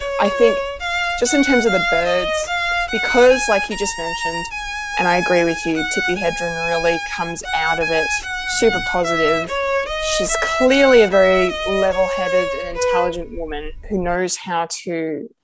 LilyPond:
\new Staff \with { instrumentName = "violin" } { \time 4/4 \tempo 4 = 146 cis''2 f''4 fis''4 | f''4 dis''4 f''4 fis''4 | gis''4 ais''2 gis''4~ | gis''2 fis''4 gis''4~ |
gis''2 fis''4 gis''4 | fis''2 e''4 cis''4 | dis''4 e''4 fis''4 e''4 | dis''4 cis''2 b'4 | }